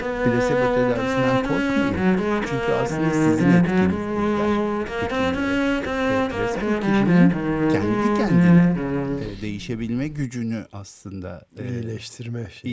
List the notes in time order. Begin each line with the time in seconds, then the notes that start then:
0.00 B3
0.96 C4
1.44 C#4
1.95 F#3
2.18 G#3
2.44 A#3
2.89 D#3
3.40 F3
3.66 F#3
3.89 G#3
4.87 A#3
5.10 C4
5.34 C#4
5.84 C4
6.30 A#3
6.61 G#3
6.82 G3
7.06 F3
7.33 D#3
7.80 G#3
8.27 F3
8.74 C#3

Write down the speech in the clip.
Plasebo tedavisinden korkmayın. Çünkü aslında sizin etkinizdir der hekimlere. E, plasebo kişinin kendi kendine e, değişebilme gücünü aslında e, iyileştirme şeyi.